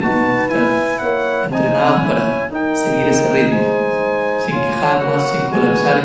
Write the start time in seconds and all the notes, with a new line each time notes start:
0.00 D#4 F#4 B4 A5
0.49 E4 G#5
0.98 A#3 C#5 F#5
1.50 C4 D#4 D#5 G#5
1.99 C#4 E4 C#5
2.50 D#4 A#4 G5
3.02 D#3
3.50 G#3 C5 G#5
4.51 C#4 F4 C#5
4.99 A#3 F#4 F#5
5.50 G#3 B4 G#5